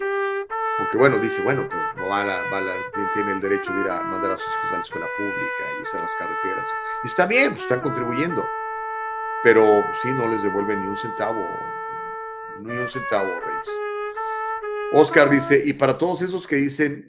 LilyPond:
\new Staff \with { instrumentName = "trumpet" } { \time 4/4 \tempo 4 = 123 g'4 a'4 g'4. a'8 | b'2 a'4 g'8 f'8 | e'4 a'4 b'2 | a'2. gis'8 fis'8 |
e'4 a'2.~ | a'1~ | a'2 d''8 cis''8 b'8 a'8 | gis'4 a'4 gis'4 e'4 | }